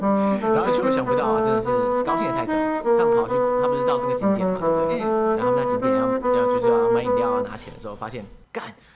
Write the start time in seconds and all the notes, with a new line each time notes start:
0.00 G3
0.40 A3
0.64 B3
0.81 C4
1.05 B3
1.21 A3
1.64 B3
2.05 E4
2.46 D#4
2.83 A#3
3.27 B3
4.21 G3
4.38 F#3
4.59 E3
4.98 A3
5.39 B3
5.80 C4
6.21 B3
6.61 A#3
7.04 B3